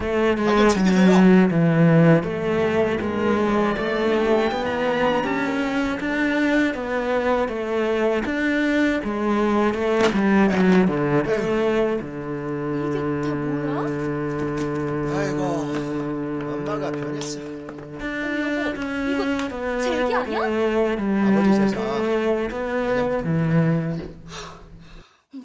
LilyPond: \new Staff \with { instrumentName = "cello" } { \time 4/4 \tempo 4 = 80 a8 gis8 fis4 e4 a4 | gis4 a4 b4 cis'4 | d'4 b4 a4 d'4 | gis4 a8 g8 fis8 d8 a4 |
d1~ | d1 | d'4 cis'4 b4 a4 | g4 a4 b4 e4 | }